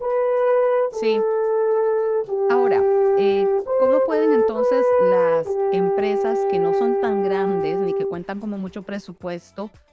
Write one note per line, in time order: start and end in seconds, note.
0.00 0.91 B4
0.92 2.27 A4
2.27 3.64 G4
3.66 4.09 C5
4.09 4.54 A4
4.54 5.45 B4
5.45 8.18 G4